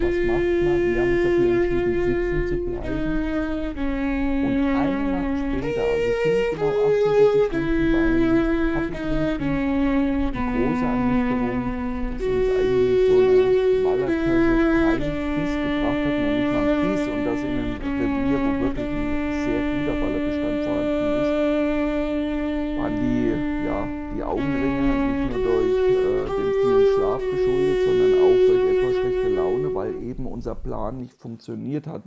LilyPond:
\new Staff \with { instrumentName = "viola" } { \time 4/4 \tempo 4 = 64 f'2. dis'4 | cis'2 ais'4 gis'4 | e'4. dis'8 cis'4 b4~ | b4 fis'2 e'4 |
d'2. cis'4 | d'1~ | d'2 cis'4 fis'4 | g'4 fis'2. | }